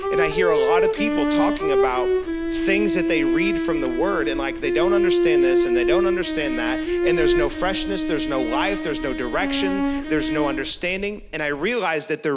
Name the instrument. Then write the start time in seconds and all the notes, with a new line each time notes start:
viola
0.00 G4
0.30 A4
0.96 D4
1.59 G4
1.91 F#4
2.25 E4
4.62 F4
6.21 D#4
6.86 F4
7.50 D#4
9.39 C#4
10.03 D#4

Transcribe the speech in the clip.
And I hear a lot of people talking about things that they read from the word and like they don't understand this and they don't understand that and there's no freshness there's no life there's no direction there's no understanding and i realize that they're